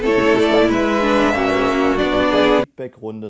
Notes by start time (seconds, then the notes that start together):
0.00 A3 E4 A4 C#5
0.38 D5
0.68 G#3 B4 E5
1.01 D4
1.33 A#3 C#4 F#4
1.97 B3 D4 D5
2.30 G#4